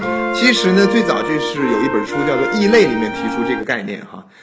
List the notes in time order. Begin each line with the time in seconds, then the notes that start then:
0.00 A3 F4 C5 F5
0.54 A#3 A#4 D5
1.55 C4 D#4 A4 C5
2.06 D4 F4 A#4 F5
2.60 D#4 G5
3.11 A#3 C#4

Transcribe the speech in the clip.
其实呢，最早这是有一本书叫做《异类》里面提出这个概念哈，